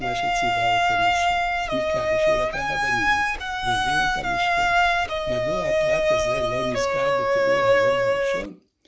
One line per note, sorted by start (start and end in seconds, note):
0.00 1.68 F5
1.68 2.52 D#5
2.52 3.37 G#5
3.40 4.23 F#5
4.23 5.07 F5
5.08 6.74 D#5
6.74 8.43 C#5